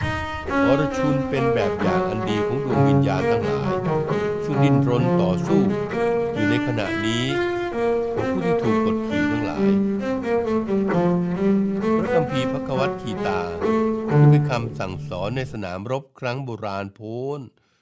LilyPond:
\new Staff \with { instrumentName = "double bass" } { \time 4/4 \tempo 4 = 132 dis'4 cis'4 c'4 ais8 gis8 | fis4 gis4 cis4 ais8 gis8 | fis8 dis8 gis4 cis4 f4 | g8 gis8 ais4 d'4 e'4 |
f'4 ais4 c'8 ais8 a4 | d'4 g4 c'8 ais8 a8 g8 | f4 g4 a8 b8 c'4 | fis4 gis4 a4 d4 | }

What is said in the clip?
อรชุนเป็นแบบอย่างอันดีของดวงวิญญาณทั้งหลายซึ่งดิ้นรนต่อสู้อยู่ในขณะนี้ของผู้ที่ถูกกดขี่ทั้งหลายพระคัมภีร์พระกวัตขีตาซึ่งเป็นคำสั่งสอนในสนามรบครั้งโบราณโพ้น